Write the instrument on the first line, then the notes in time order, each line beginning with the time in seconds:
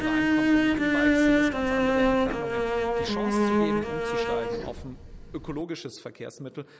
cello
0.00 D#4
0.77 D4
1.52 C4
2.31 A#3
3.07 G#3
3.82 A#3